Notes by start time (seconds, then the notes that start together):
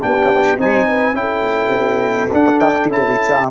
0.00 B3 D4 G4 G5
0.57 C4 D#4 C5 G#5
0.88 B4
1.13 C#4 E4 G5
1.20 A4
2.32 D4 F#5
2.59 G5
2.88 C#4 E4 A5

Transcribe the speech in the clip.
או בקו השני, ופתחתי בריצה